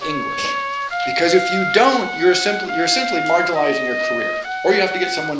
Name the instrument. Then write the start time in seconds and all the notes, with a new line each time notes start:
trumpet
0.00 C#5
0.90 F5
1.78 F#5
2.68 F5
3.55 D#5
4.44 F#5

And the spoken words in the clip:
English. Because if you don't, you're, simply, you're essentially marginalizing your career, or you have to get someone